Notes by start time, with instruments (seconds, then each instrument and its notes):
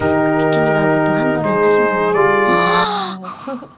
0.00 tuba D#3, trombone D#4, horn G4, trumpet A#4
1.43 tuba G#3, horn G#4, trumpet C5
2.13 tuba G3, trombone F4, trumpet D5
2.47 tuba F3